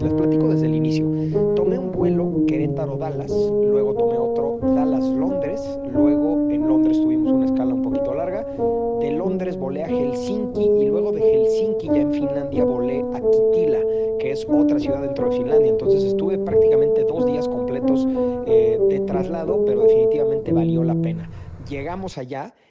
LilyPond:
\new Staff \with { instrumentName = "tuba" } { \time 4/4 \tempo 4 = 91 dis2 gis8 fis8 f8 dis8 | cis4 gis4 ais4 c'4 | cis'4 d'4 dis'4 c'4 | cis'4 ais4 fis4 b4 |
gis4 a4 d'8 cis'8 b4 | a2 d'8 cis'8 b8 a8 | g4 a4 b4 c'8 b8 | a8 g8 fis8 gis8 a4 e4 | }